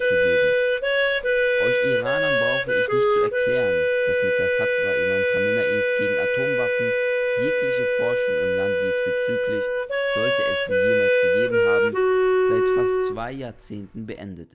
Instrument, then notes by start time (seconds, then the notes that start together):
clarinet
0.00 B4
0.81 C#5
1.23 B4
2.04 C#5
2.67 B4
2.88 G#4
3.30 B4
9.89 C#5
10.69 B4
11.50 A#4
11.92 F#4